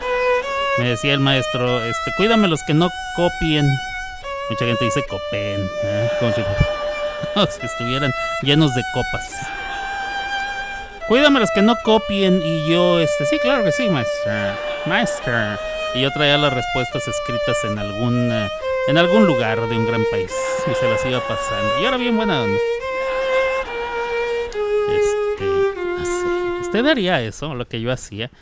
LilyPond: \new Staff \with { instrumentName = "violin" } { \time 4/4 \tempo 4 = 71 b'8 cis''8 dis''4 e''4 fis''4~ | fis''4 cis''4 d''2~ | d''4 e''4 fis''4 g''4~ | g''4 e''4 d''2~ |
d''2 dis''4 f''4 | d''4 dis''4 c''4 ais'4 | c''4 cis''4 ais'4 c''4 | ais'4 gis'4 g'8 f'4. | }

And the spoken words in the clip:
Me decía el maestro, este, cuídame los que no copien. Mucha gente dice copen, ¿eh? como, si, como si estuvieran llenos de copas. Cuídame los que no copien y yo, este, sí, claro que sí, maestra, maestra. Y yo traía las respuestas escritas en algún, eh, en algún lugar de un gran país y se las iba pasando. Y ahora bien buena onda. Este, no sé. ¿Usted haría eso, lo que yo hacía?